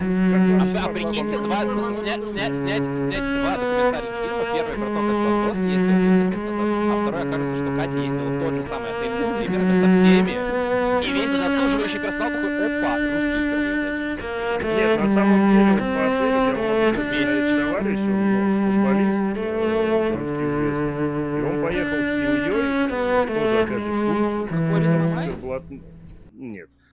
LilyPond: \new Staff \with { instrumentName = "cello" } { \time 4/4 \tempo 4 = 76 fis4 gis2 cis4 | cis'8 b8 ais4 gis4 fis4 | gis4 cis2 ais4 | fis4 b4 cis'4 d'4~ |
d'2 ais8 a8 g4 | c'4 a8 d'4 g4.~ | g8 a4 d2 d'8~ | d'8 cis'8 b8 a8 gis4 e4 | }